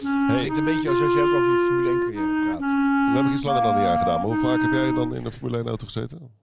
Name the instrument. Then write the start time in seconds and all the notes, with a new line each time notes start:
clarinet
0.00 C#4
0.46 D#4
0.84 F4
2.12 D#4
2.57 C#4
3.42 A#3
4.26 D#4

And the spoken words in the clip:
Hey, Klinkt een beetje zoals jij ook over je Formule 1 carrière praat. dan heb ik iets langer dan een jaar gedaan. Maar hoe vaak heb jij dan in een Formule 1 auto gezeten?